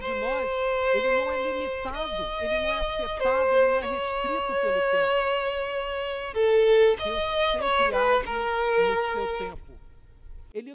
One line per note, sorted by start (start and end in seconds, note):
0.00 1.89 C5
1.94 3.20 D#5
3.20 3.81 C5
3.81 6.34 C#5
6.34 6.97 A4
6.98 7.60 D#5
7.60 7.91 C#5
7.91 8.23 B4
8.26 9.52 A#4